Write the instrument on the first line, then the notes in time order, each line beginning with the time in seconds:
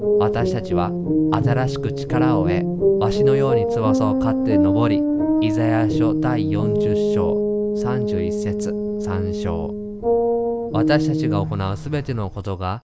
tuba
0.00 G#3
0.39 F#3
0.70 F3
1.05 D#3
1.40 C#3
2.10 D#3
2.44 F3
2.80 G3
3.13 G#3
3.48 A#3
3.84 C4
4.49 D4
5.18 D#4
5.90 D#3
6.58 G#3
10.02 A#3
10.71 D#3